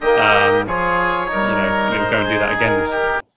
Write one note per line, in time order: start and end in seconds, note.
0.00 0.64 D#3
0.00 0.67 A#3
0.00 0.65 G4
0.00 0.65 D#5
0.66 1.30 F3
0.66 1.26 F4
0.66 1.31 G#4
0.66 1.91 C#5
1.26 3.20 D#4
1.26 2.24 A#4
1.33 1.95 G3
1.91 2.57 G#3
1.91 2.55 C5
2.24 2.88 G#4
2.57 3.20 D#3
2.57 3.20 A#4
2.90 3.20 G4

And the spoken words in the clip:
Um, you know, and he'll go and do that again this